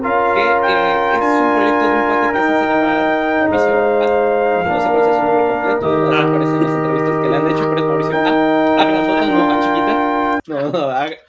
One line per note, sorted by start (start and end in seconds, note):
0.00 1.19 C#4
0.00 2.33 F4
0.00 3.46 A#4
0.00 0.61 F5
0.62 1.19 G5
1.19 2.32 D4
1.19 2.33 G#5
2.32 3.48 D#4
2.32 4.64 D#4
2.32 3.49 G5
3.49 4.64 G#3
3.49 4.66 C5
3.49 5.81 F5
4.65 5.80 A#3
4.65 5.81 D4
4.65 10.40 A#4
5.81 8.11 D#3
5.81 8.12 G4
5.81 8.11 D#5
8.11 9.27 D#4
8.11 9.25 D#4
8.11 10.40 G5
9.25 10.40 D4
9.25 10.40 F4